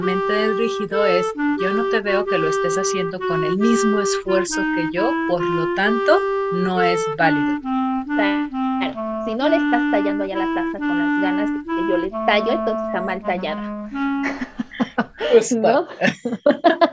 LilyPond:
\new Staff \with { instrumentName = "clarinet" } { \time 4/4 \tempo 4 = 134 g'2 a'4 d'8 g'8~ | g'8 fis'8 g'2 fis'4 | g'4. f'8 dis'4 e'4 | f'4 g'2 a'4 |
d'4 c'4 d'4 c'4 | a4 d'2 e'4 | d'2 e'4 a4~ | a4. gis16 fis16 gis4 cis'4 | }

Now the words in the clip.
mente del rígido es, yo no te veo que lo estés haciendo con el mismo esfuerzo que yo, por lo tanto, no es válido. Claro, si no le estás tallando allá la taza con las ganas que yo le tallo, entonces está mal tallada. ¿No?